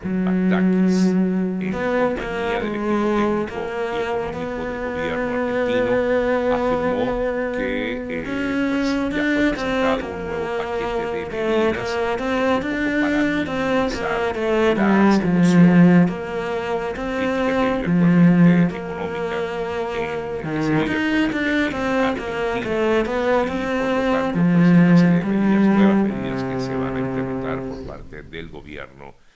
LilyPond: \new Staff \with { instrumentName = "cello" } { \time 4/4 \tempo 4 = 69 fis2 b8 ais8 gis4 | ais4 b2.~ | b4. cis'4 d'8 c'8 ais8~ | ais4 a8 ais8 c'8 d'4 c'8 |
ais8 a8 g8 f4 ais4 c'8~ | c'8 f4 ais2 dis8 | dis'8 d'8 c'8 ais8 a8 b8 c'4 | f4 g4 c2 | }